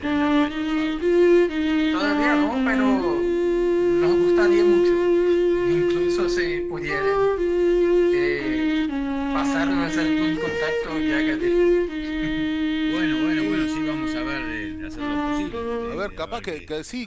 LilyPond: \new Staff \with { instrumentName = "viola" } { \time 4/4 \tempo 4 = 120 d'4 dis'4 f'4 dis'4 | d'4 c'4 f'2~ | f'1~ | f'4.~ f'16 g'4 f'4~ f'16~ |
f'8. dis'4 cis'2 dis'16~ | dis'8. ais'4 dis'4 f'4 dis'16~ | dis'1~ | dis'2 d'4 ais4 | }